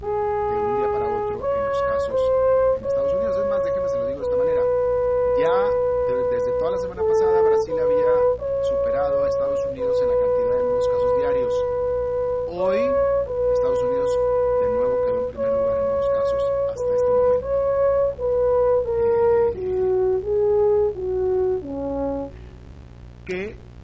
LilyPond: \new Staff \with { instrumentName = "horn" } { \time 4/4 \tempo 4 = 86 gis'2 cis''4 c''4 | cis''2 b'2~ | b'2 a'4 b'4 | cis''2 b'2~ |
b'2 cis''4 b'4~ | b'2 cis''2 | b'4 cis''4 b'4 ais'4 | fis'4 gis'4 fis'4 cis'4 | }